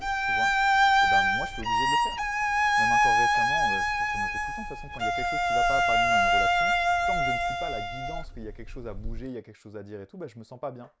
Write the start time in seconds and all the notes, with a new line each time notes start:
0.00 G5
1.64 A#5
2.17 G#5
4.99 F5